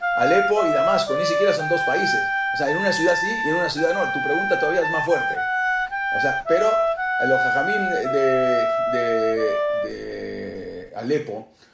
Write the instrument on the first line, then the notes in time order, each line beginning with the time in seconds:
clarinet
0.00 F5
0.54 E5
1.06 D5
1.58 G5
2.65 A5
3.75 G5
4.81 A5
5.08 G5
5.34 F#5
5.89 G5
6.44 E5
6.96 F#5
8.02 E5
9.36 D5